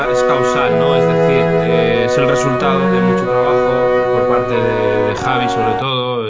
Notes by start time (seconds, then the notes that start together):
0.00 B3 F#4 D#5
0.64 E3 G#4 E5
1.92 B3 F#4 D#5
2.59 F#3 A#3 C#5
3.22 B2 B3 D#5
4.49 B3 D#4 B4
5.18 A#3 C#4 F#5